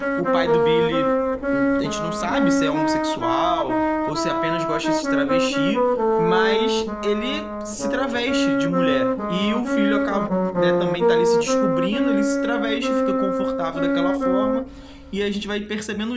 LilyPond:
\new Staff \with { instrumentName = "bassoon" } { \time 4/4 \tempo 4 = 131 cis'8 c'8 ais4 c'4 cis'4 | gis4 cis'4 dis'4 e'4 | dis'4 e'4. dis'8 cis'8 c'8 | cis'8 b8 a2 gis4~ |
gis4 cis4 cis'4 c'4 | gis4 cis'4 gis8 fis8 f4 | ais4 c'4 cis'2 | c'2 cis'4 c'4 | }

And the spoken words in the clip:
o pai do Billy. A gente não sabe se é homossexual ou se apenas gosta de se travestir, mas ele se traveste de mulher. E o filho acaba, né, também tá ali se descobrindo, ele se traveste, fica confortável daquela forma, e a gente vai percebendo